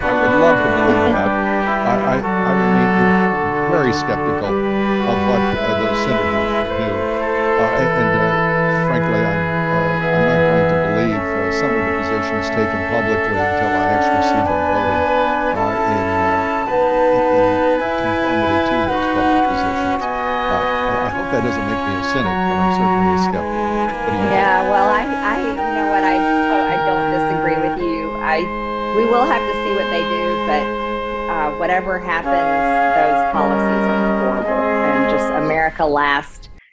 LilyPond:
<<
  \new Staff \with { instrumentName = "flute" } { \time 4/4 \tempo 4 = 54 b'2 d''2~ | d''4 e''4 c''4 b'4~ | b'4 e''2. | fis''4 gis''4 a''2 |
gis''4 fis''4 gis''2 | ais''4 gis''2 g''4~ | g''4 gis''2.~ | gis''4 f''4 dis''2 | }
  \new Staff \with { instrumentName = "oboe" } { \time 4/4 fis'4 g'4 a'2 | b'2~ b'8 a'4. | gis'2 a'2~ | a'4 b'4 a'4 b'4~ |
b'2 dis''4 cis''4~ | cis''4 b'2 ais'4~ | ais'4 c''2.~ | c''4 gis'4 ais'4 gis'4 | }
  \new Staff \with { instrumentName = "trombone" } { \time 4/4 d'4. e'8 fis'2 | g'8 fis'8 e'2.~ | e'4 b4 cis'2 | d'2 e'4 b4 |
e'4 fis'2 f'4 | fis'4 dis'2.~ | dis'1~ | dis'4 cis'2 c'4 | }
  \new Staff \with { instrumentName = "cello" } { \time 4/4 b8 a8 g4 fis4 d4 | g4 gis4 a4 e4~ | e2 a2 | d'8 cis'8 b4 cis'4 dis'4 |
e'4 dis'8 cis'8 b4 cis'4 | fis4 gis8 ais8 b8 cis'8 dis'4 | dis4 gis2.~ | gis4 cis'4 g4 gis4 | }
>>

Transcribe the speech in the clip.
I would love to believe that. I, I, I remain in, very skeptical of what uh, those senators will do, uh, and uh, frankly, I'm I'm not going to believe some of the positions taken publicly until I actually see them voted uh, in uh, in conformity to those public positions. Uh, I, I, hope that doesn't make me a cynic, but I'm certainly a skeptic. What do you? Yeah, think? well, I I you know what I to- I don't disagree with you. I we will have to see what they do, but uh, whatever happens, those policies are horrible, and just America last.